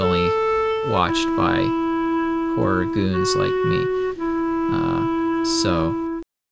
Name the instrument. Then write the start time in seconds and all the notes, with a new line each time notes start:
clarinet
0.00 A4
1.04 E4
3.10 F#4
4.16 E4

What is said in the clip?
only watched by horror goons like me. Uh, so